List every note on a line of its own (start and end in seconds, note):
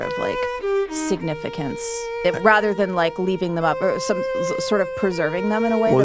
0.00 0.60 B4
0.60 0.88 G4
0.88 1.18 D#4
1.20 3.59 A#4
3.59 5.09 C5
5.09 5.99 A#4